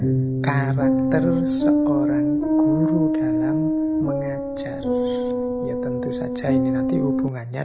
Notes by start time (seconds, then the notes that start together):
0.00 C3
0.79 C4
1.59 D4
2.41 D#4
4.04 C#4
4.83 B3
6.46 C4